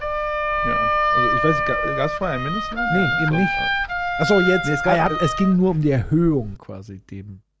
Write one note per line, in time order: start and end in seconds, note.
0.00 2.20 D5
2.20 2.75 D#5
2.75 3.31 F5
3.32 3.88 G5
3.88 4.98 F5
4.98 5.54 D#5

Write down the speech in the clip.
Ja, also ich weiß nicht, gab es vorher einen Mindestlohn? Nee, ja, ne? eben So, nicht. äh, Achso, jetzt, Nee, es gab- er hat, es ging nur um die Erhöhung quasi dem.